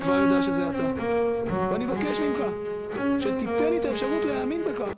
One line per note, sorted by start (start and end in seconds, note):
0.00 0.72 C#4
0.72 0.97 C4
0.98 1.47 A#3
1.49 1.95 F#3
1.95 2.94 G#3
2.97 3.20 C#4
3.20 3.44 C4
3.44 3.90 A#3
3.90 4.88 G#3